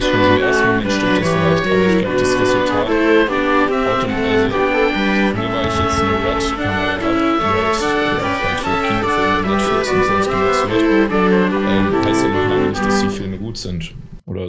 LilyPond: <<
  \new Staff \with { instrumentName = "oboe" } { \time 4/4 \tempo 4 = 146 b'4 fis'4 b'4 cis''4~ | cis''4 b'2 c''4 | d''4 e''4 fis''4 g''4~ | g''4 e''2. |
fis''4 e''2 fis''4 | g''4 a''8 g''8 fis''4 e''4 | d''4 e''4 c''4 d''8 c''8 | b'4 a'2 g'4 | }
  \new Staff \with { instrumentName = "viola" } { \time 4/4 fis'2 b'2 | ais'4 fis'4. gis'8 a'4 | g'2 a'4 g'8 a'8 | b'4 a'2.~ |
a'2 cis''4 d''4~ | d''4 e''4 d''4 b'4~ | b'4 c''4 e'4 a'4 | g'2 fis'4 g'4 | }
  \new Staff \with { instrumentName = "viola" } { \time 4/4 d'4 cis'4 d'4 g'4 | fis'8 e'8 d'2 e'4 | d'4 c'2 d'4~ | d'4 cis'2. |
d'4 e'4 a'2 | b'4 a'2 g'4 | fis'8 g'4. a'4 d'4~ | d'4 e'4 d'8 c'8 b4 | }
  \new Staff \with { instrumentName = "cello" } { \time 4/4 b4 a4 g8 fis8 e4 | fis4 b,4 b4 a4 | b4 c'4 a4 b4 | g4 a2. |
d'4 cis'4 a4 d'4 | cis'8 b8 cis'4 d'4 g8 a8 | b8 g8 c'8 b8 a8 g8 fis4 | g4 c4 d4 g4 | }
>>